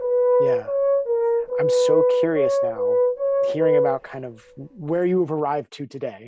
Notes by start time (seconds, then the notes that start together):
0.00 B4
0.64 C#5
1.05 A#4
1.48 B4
2.32 C#5
2.75 B4
3.16 C#5
3.58 B4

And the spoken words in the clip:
Yeah. I'm so curious now hearing about kind of where you have arrived to today.